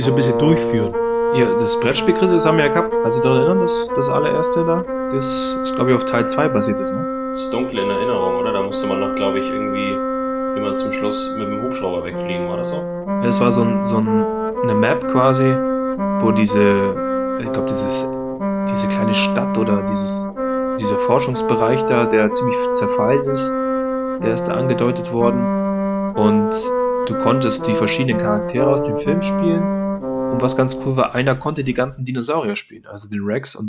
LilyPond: \new Staff \with { instrumentName = "bassoon" } { \time 4/4 \tempo 4 = 62 ais,4 ais4 a4 ais4 | b4 c'2. | b4 c'2.~ | c'8 f4 g4 a8 b8 c'8~ |
c'8 g8 b8 c'8 c4 g4~ | g4 c'8 b8 a4 b4 | c'4 f4 g4 a8 b8 | c'8 e8 f8 d8 g4 c4 | }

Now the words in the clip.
so ein bisschen durchführen. Ja, das Brettspiel, Chris, das haben wir ja gehabt. Kannst du dich daran erinnern, das, das allererste da? Das ist, glaube ich, auf Teil 2 basiert ist, ne? Das ist dunkel in Erinnerung, oder? Da musste man noch, glaube ich, irgendwie immer zum Schluss mit dem Hubschrauber wegfliegen, war das so? Ja, das war so, ein, so ein, eine Map quasi, wo diese, ich glaube, dieses diese kleine Stadt oder dieses, dieser Forschungsbereich da, der ziemlich zerfallen ist, der ist da angedeutet worden. Und du konntest die verschiedenen Charaktere aus dem Film spielen. Und was ganz cool war, einer konnte die ganzen Dinosaurier spielen, also den Rex und